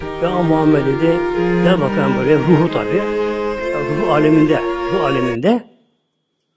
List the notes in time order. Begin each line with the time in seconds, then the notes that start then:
0.00 D#3 D#4 G4 A#4
0.89 F4
1.33 F3 G#4
1.76 G3 D#4 A#4
2.22 D#3
2.68 G#3 G#4 C5
3.59 A3 F4 C5
4.46 A#3 A#4 C#5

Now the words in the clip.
ya Muhammed dedi, gel bakalım buraya, ruhu tabi. Ruh aleminde, ruh aleminde